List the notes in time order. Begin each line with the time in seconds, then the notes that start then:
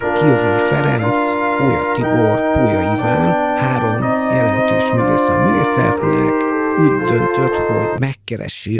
0.00 A#3 D4 F4 A#4
0.98 D4 F4 A#4 F5
1.99 D#4 G5
2.98 B3 D4 D5
3.99 C4 D#4 D#5
4.51 C5
4.97 D4 F4 D5
5.51 A#4
5.99 D#4 G4 C5
6.51 A4
6.75 G4
6.99 F4 A4
7.51 D#4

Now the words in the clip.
Kiovini Ferenc, Pólya Tibor, Pólya Iván, három jelentős művész a művészetnek, úgy döntött, hogy megkeresi